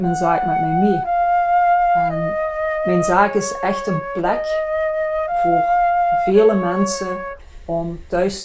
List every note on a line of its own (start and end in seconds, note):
0.00 1.05 F#5
1.05 2.10 F5
2.10 3.15 D#5
3.16 4.21 C#5
4.22 5.27 D#5
5.27 6.33 F5
6.33 7.38 C#5